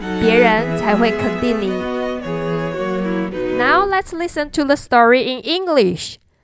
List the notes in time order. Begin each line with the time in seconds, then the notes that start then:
0.00 F#3 D#4 A4 F#5
0.55 E3 B3 G#4 E5
0.83 F#3
1.10 G#3
1.38 A3
1.64 B3 F#4 D#5
2.21 E3 G#4 C#5
2.74 F#3 A#3 F#4
3.03 E4
3.31 B2 F#3 D#4 B4